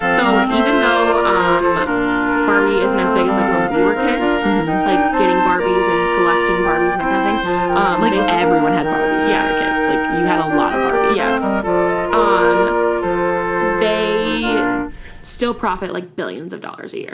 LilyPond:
<<
  \new Staff \with { instrumentName = "flute" } { \time 4/4 \tempo 4 = 129 f''4 e''4 d''4 c''4 | ais'2 c''4 f''4~ | f''2 g''4 a''4 | ais''2~ ais''16 g''4.~ g''16 |
a''8 g''8 a''8 f''4. g''4~ | g''1 | f''8 dis''8 d''8 dis''8 d''2 | c''2. ais'4 | }
  \new Staff \with { instrumentName = "oboe" } { \time 4/4 a'8 ais'8 c''4. ais'4 a'8 | f'2. a'4 | ais'2. c''4 | d''2. c''4~ |
c''8 ais'8 c''4 ais'2~ | ais'2. dis''8 d''8 | c''8 ais'8 a'4 ais'2 | a'2. f'4 | }
  \new Staff \with { instrumentName = "clarinet" } { \time 4/4 c'4. f'2~ f'16 dis'16 | d'2 c'2 | d'8 dis'8 f'8 d'8 dis'2 | f'2. e'4 |
f'4 dis'4 d'4 dis'4~ | dis'2~ dis'8 f'8 g'4 | c'4 f'2.~ | f'2~ f'8 dis'8 d'4 | }
  \new Staff \with { instrumentName = "bassoon" } { \time 4/4 f8 g8 a4 ais4 f4 | ais,4 ais4. a8 g8 f8 | ais8 c'8 d'8 ais8 dis'8 d'8 c'4 | ais2. c'4 |
f4. g16 a16 ais4 dis4~ | dis2 dis'8 d'8 c'8 ais8 | a8 g8 f4 ais2 | f2. ais,4 | }
>>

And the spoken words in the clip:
So even though um, Barbie isn't as big as like when we were kids, like getting Barbies and collecting Barbies and that kind of thing. Um, Like they everyone had Barbies when Yes. they were kids. Like you had a lot of Barbies. yes, um, they still profit like billions of dollars a year.